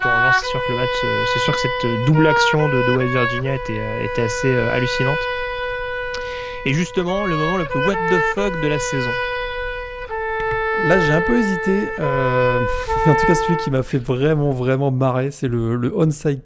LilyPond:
\new Staff \with { instrumentName = "oboe" } { \time 4/4 \tempo 4 = 140 fis'4 b'2.~ | b'4 ais'4 b'4 cis''4 | b'1~ | b'1~ |
b'8 cis''4. b'8 a'4 b'8~ | b'2.~ b'8 a'8~ | a'1 | b'2 a'2 | }